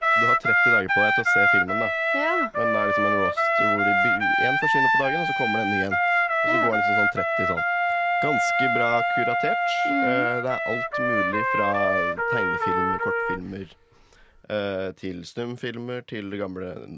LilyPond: \new Staff \with { instrumentName = "trumpet" } { \time 4/4 \tempo 4 = 143 e''4 f''4 g''4 f''4 | e''2 d''2 | e''4 f''4 g''4 a''4 | g''2 f''4 e''4 |
f''4 e''4 f''2~ | f''1~ | f''4 e''4 d''4 c''4 | d''4 ais'4 a'4 ais'4 | }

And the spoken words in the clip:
Så du har 30 dager på deg til å se filmen, da. ja. Men det er liksom en roster hvor én forsvinner på dagen, og så kommer det en ny en. Og så Ja. går det liksom sånn 30 sånn. Ganske bra kuratert. Mm. Eh, det er alt mulig fra tegnefilmer, kortfilmer, eh, til stumfilmer, til gamle